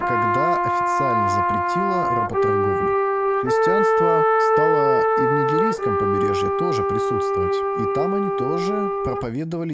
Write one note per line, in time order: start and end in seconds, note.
0.00 2.30 F4
2.33 3.46 G4
3.46 5.76 A4
5.77 9.23 G4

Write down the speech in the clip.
когда официально запретила работорговлю. Христианство стало и в нигерийском побережье тоже присутствовать. И там они тоже проповедовали